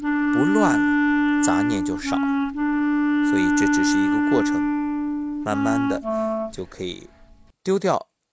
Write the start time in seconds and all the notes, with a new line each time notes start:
0.00 D4
2.01 C#4
2.53 D4
5.48 C#4
6.00 A3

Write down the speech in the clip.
不乱了，杂念就少了。所以这只是一个过程，慢慢的就可以丢掉